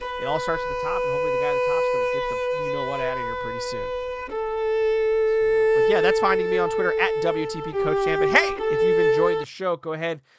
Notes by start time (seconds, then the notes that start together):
0.00 B4
4.29 A4
7.71 G4
8.58 A4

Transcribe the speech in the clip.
It all starts at the top, and hopefully the guy at the top's going to get the, you know what, out of here pretty soon. So. But yeah, that's finding me on Twitter at WTP Coach. But hey, if you've enjoyed the show, go ahead